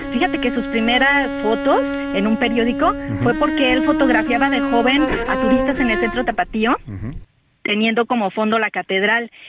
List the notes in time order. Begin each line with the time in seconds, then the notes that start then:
0.00 C#4
3.29 D#4
4.26 C#4
4.96 C4
5.14 A#3
5.26 C4
5.76 F4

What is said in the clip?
Fíjate que sus primeras fotos en un periódico fue porque él fotografiaba de joven a turistas en el centro Tapatío teniendo como fondo la catedral.